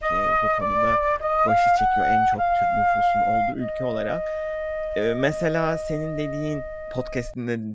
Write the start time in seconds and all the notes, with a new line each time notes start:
0.01 D#5
0.60 D5
1.20 D#5
1.47 F5
1.76 F#5
2.37 F5
3.53 D#5